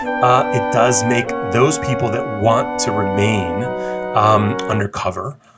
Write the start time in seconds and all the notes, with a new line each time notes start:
0.00 B3 D4 B4 G5
1.23 A#3 C#4 C#5 F#5
2.44 B3 D4 B4
3.62 F#3 D#4
4.25 C#4 A#4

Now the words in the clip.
uh, it does make those people that want to remain um, undercover